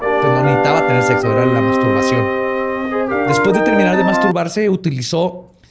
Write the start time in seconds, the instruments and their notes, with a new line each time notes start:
0.00 tuba A#3, trombone D4, horn G4, trumpet D5
0.42 tuba B3, trumpet F5
1.22 trombone C4, tuba C4, trumpet D#5
2.90 trombone G#4, horn C5
3.08 tuba D4, trombone G4, horn A#4, trumpet F5
3.28 trombone F4
3.50 trombone D#4, tuba D#4, trumpet G5
3.72 tuba D4
3.92 tuba C4, horn D#5, trumpet A5
4.11 trombone F4